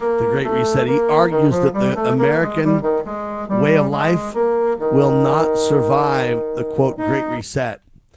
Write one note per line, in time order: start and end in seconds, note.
0.00 0.41 A#3
0.43 0.86 A3
0.86 1.30 A#3
1.30 1.49 D#3
1.49 1.71 F3
1.73 1.94 G3
1.94 2.16 A3
2.18 2.40 A#3
2.41 2.63 G#3
2.64 2.81 G3
2.81 3.03 D#3
3.05 3.48 G#3
3.48 3.90 G3
3.90 4.33 G#3
4.33 4.77 A#3
4.79 6.96 D#3
6.97 7.40 D#4